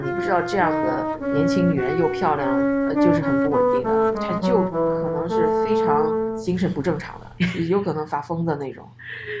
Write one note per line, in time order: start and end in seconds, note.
0.00 0.59 F4
0.59 1.18 D#4
1.19 1.76 C#4
1.76 2.34 F#4
2.34 2.93 C#4
2.93 3.20 D4
3.20 3.50 C#4
3.50 3.80 B3
3.83 4.13 A3
4.14 4.41 G#3
4.41 4.70 F#3
4.70 5.28 E3
5.28 6.45 A3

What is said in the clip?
你不知道这样的年轻女人又漂亮，呃，就是很不稳定的，她就可能是非常精神不正常的，有可能发疯的那种。